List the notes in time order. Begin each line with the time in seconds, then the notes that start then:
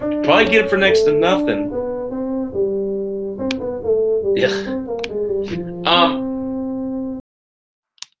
0.00 D4
0.43 C#4
0.86 A3
1.28 D4
1.71 B3
2.10 C4
2.53 G3
3.38 C4
3.60 B3
3.84 A3
4.23 G3
4.66 C4
4.87 A#3
5.08 G#3
5.27 G3
5.50 F3
5.93 C4